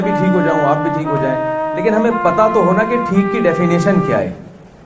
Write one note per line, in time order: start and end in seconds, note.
0.01 1.04 D4
1.04 2.09 D#4
2.11 3.14 F4
3.14 4.19 G4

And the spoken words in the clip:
بھی ٹھیک ہو جاؤں آپ بھی ٹھیک ہو جائیں لیکن ہمیں پتا تو ہونا کہ ٹھیک کی ڈیفینیشن کیا ہے